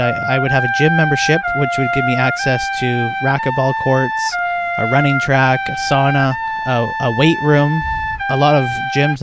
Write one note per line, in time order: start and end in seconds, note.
0.00 0.46 F5
0.46 1.43 G5
1.43 2.38 F5
2.38 3.34 G5
3.37 4.31 A5
4.31 5.28 F5
5.31 6.28 G5
6.29 8.19 A5
8.19 9.15 G5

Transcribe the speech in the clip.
I, I would have a gym membership, which would give me access to racquetball courts, a running track, a sauna, a, a weight room. A lot of gyms